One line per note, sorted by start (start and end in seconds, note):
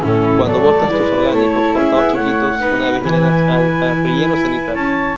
0.00 0.44 A2
0.00 0.43 C#4
0.00 0.45 E4
0.00 0.44 A4
0.44 0.87 F#3
0.44 0.88 A3
0.44 0.89 A4
0.44 1.30 D5
0.88 1.31 G#3
0.88 2.59 E4
0.88 1.33 B4
1.31 1.73 A3
1.31 1.76 A4
1.31 1.73 C#5
1.73 1.95 C#4
1.73 2.14 G#4
1.73 2.15 E5
1.96 2.17 B3
2.14 2.59 A3
2.14 2.57 C#5
2.14 3.01 F#5
2.59 3.02 B3
2.59 3.02 D#4
2.59 4.73 B4
3.03 4.32 E3
3.03 5.16 E4
3.03 4.74 G#5
4.32 4.74 E4
4.73 5.16 C#4
4.73 5.16 C#5
4.73 5.16 A5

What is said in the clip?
Cuando botas tus orgánicos cortados chiquitos, una vez llenen al, relleno sanitario,